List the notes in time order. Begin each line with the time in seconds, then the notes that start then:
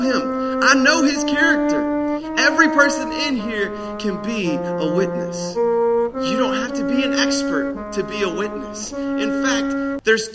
0.00 C4
1.13 D4
2.21 D#4
3.36 G#3
4.42 F3
5.54 A#3
6.12 C4
6.66 C#4
7.74 G#3
8.90 C#4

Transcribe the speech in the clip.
him. I know his character. Every person in here can be a witness. You don't have to be an expert to be a witness. In fact, there's